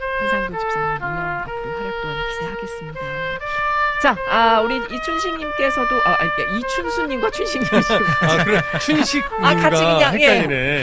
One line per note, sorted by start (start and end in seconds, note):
0.00 0.49 C5
0.52 1.00 A4
1.00 1.46 F4
1.46 2.92 A#4
2.94 3.39 C5
3.39 4.13 D5
4.15 4.39 C5
4.39 4.88 A#4
4.90 5.38 D#5
5.41 6.61 D5
6.61 6.83 C5
6.83 7.07 A#4
7.08 7.31 C5
7.31 9.02 D5
9.05 9.29 C#5
9.31 9.79 A4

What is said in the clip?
한상도 집사님의 놀라운 앞으로 활약 또한 기대하겠습니다. 자, 아, 우리 이춘식님께서도, 아, 이춘수님과 춘식님 지금. 아, 그래 춘식님과 아, 같이 그냥, 헷갈리네. 예.